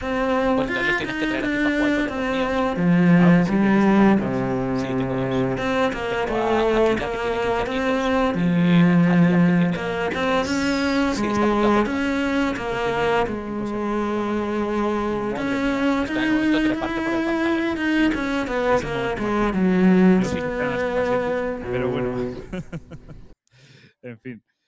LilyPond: \new Staff \with { instrumentName = "cello" } { \time 4/4 \tempo 4 = 86 c'4 f'8 dis'8 d'4 c'4 | f4 g4 c2 | c'8 ais8 a4 ais4 c'4 | f2 ais8 c'8 cis'4 |
gis4 cis'4 ais4 gis4~ | gis2 cis'4 dis'4 | e'4. dis'8 cis'8 b8 ais8 gis8 | fis4 b2 b,4 | }